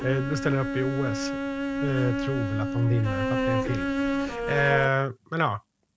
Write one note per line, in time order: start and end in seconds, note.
0.00 3.04 C#4
3.04 3.65 C4
3.67 4.28 C#4
4.28 4.88 A#3